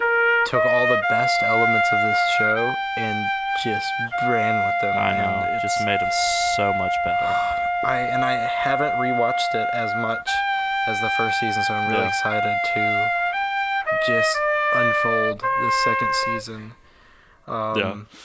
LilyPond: \new Staff \with { instrumentName = "trumpet" } { \time 4/4 \tempo 4 = 117 ais'4 dis''4 f''2~ | f''4 g''2. | f''1~ | f''1~ |
f''1 | g''1 | f''2 g''4 dis''4 | d''2 c''2 | }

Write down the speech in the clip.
took all the best elements of this show and just ran with them. I and know. Just made them so much better. I and I haven't rewatched it as much as the first season, so I'm really Yeah. excited to just unfold this second season. Um, Yeah.